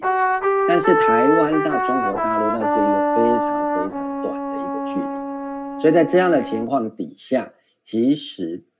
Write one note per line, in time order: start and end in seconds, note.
0.03 0.42 F#4
0.42 0.84 G4
0.84 1.49 A4
1.52 1.70 G4
1.70 2.13 F#4
2.16 2.59 E4
2.61 3.89 D4
3.89 6.67 C#4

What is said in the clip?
嗯、但是台湾到中国大陆，那是一个非常非常短的一个距离。所以在这样的情况底下，其实